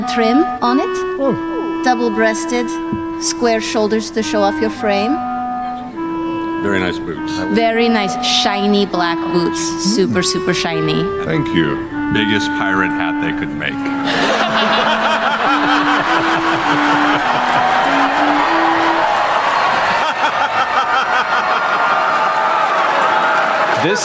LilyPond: \new Staff \with { instrumentName = "clarinet" } { \time 4/4 \tempo 4 = 101 b4 fis'4 e'2~ | e'2. dis'4 | b2 e'2 | dis'4 b2 e'4~ |
e'4 fis'4 g'4 e'4 | d'2. cis'4 | a2 d'4 e'4 | d'4 b4 cis'8 d'8 e'4 | }